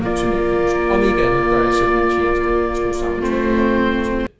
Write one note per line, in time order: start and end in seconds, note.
0.00 3.21 A#3
0.00 3.20 A#3
0.00 4.27 F4
0.00 3.22 D5
3.20 4.27 A3
3.20 4.27 C4
3.20 4.27 C5